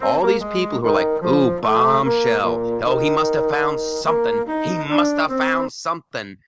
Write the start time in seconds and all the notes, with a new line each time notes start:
0.00 C4
0.22 A#3
0.39 G#3
0.83 D#3
1.21 F3
1.61 A3
2.04 A#3
2.41 A#2
2.84 D#3
4.05 A#3
4.46 D#4
4.87 D4
5.28 C4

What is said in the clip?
All these people who are like, ooh, bombshell. Oh, he must have found something. He must have found something.